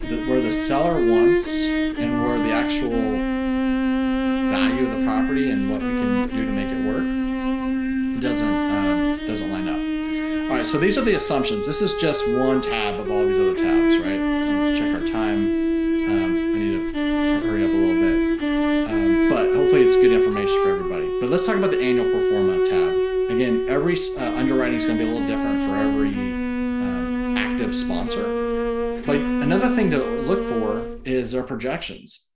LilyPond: \new Staff \with { instrumentName = "viola" } { \time 4/4 \tempo 4 = 62 dis'4 f'8 dis'8 d'4 c'4~ | c'2 b8 c'4.~ | c'8 d'4 dis'2 gis'8~ | gis'4. fis'8 e'8 d'4 e'8~ |
e'4. d'8 e'4 d'8 e'8 | fis'4 g'8 fis'2~ fis'8~ | fis'4 dis'4 cis'4 b4~ | b4 ais4 b4 ais4 | }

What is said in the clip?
the, where the seller wants and where the actual value of the property and what we can do to make it work doesn't um, doesn't line up. All right, so these are the assumptions. This is just one tab of all these other tabs, right? Um, check our time. Um, I need to hurry up a little bit. Um, but hopefully it's good information for everybody. But let's talk about the annual pro forma tab. Again, every uh, underwriting is going to be a little different for every um, active sponsor. But another thing to look for is their projections.